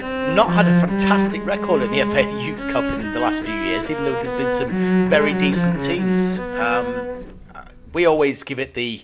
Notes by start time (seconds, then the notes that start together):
0.00 C4
0.47 F3
0.88 G3
1.30 G#3
2.57 C#4
3.02 D#4
3.44 E4
3.85 A#3
4.25 B3
4.71 F#3
5.12 G#3
5.31 F#3
5.55 F3
5.75 C#3
5.97 F#3
6.36 B3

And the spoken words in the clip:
not had a fantastic record in the FA Youth Cup in the last few years, even though there's been some very decent teams. Um, we always give it the